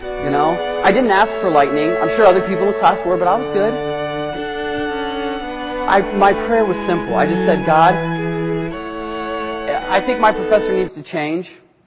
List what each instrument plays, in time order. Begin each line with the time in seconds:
0.00 cello B3, viola F#4, violin D5 F#5
0.54 viola G#4
1.06 cello A3, viola A4, violin C#5 E5
3.24 cello D3, violin D5 F#5
4.34 viola D4, cello D4, violin A4
4.89 cello C#4
5.40 cello B3
5.47 violin B4
5.97 cello A3
6.51 cello G#3, viola E4, violin G#5
7.06 cello F#3, violin A4
7.60 cello E3, violin B4
8.17 violin G#4
8.71 cello A3, violin C#5 F#5
9.80 cello B3, viola D#4, violin B4
10.33 violin A4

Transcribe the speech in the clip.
You know, I didn't ask for lightning. I'm sure other people in class were, but I was good. I, my prayer was simple. I just said, God, I think my professor needs to change.